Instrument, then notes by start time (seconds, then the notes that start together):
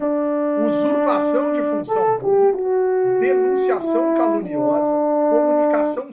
horn
0.00 D4
1.87 A4
2.22 G4
2.53 F#4
3.78 E4
4.43 D4